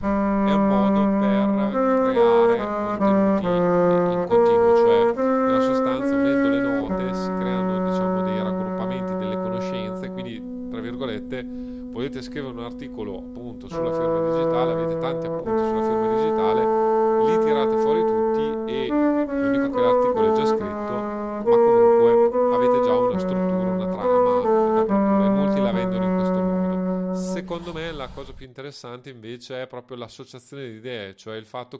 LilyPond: \new Staff \with { instrumentName = "bassoon" } { \time 4/4 \tempo 4 = 70 g2 c'8 ais8 gis8 g8 | f4 ais4 c'4 cis'4 | fis1 | b1 |
e2 a2~ | a2 d'8 cis'8 b8 a8 | gis4 ais4 b4 fis4 | b8 a8 g4 fis2 | }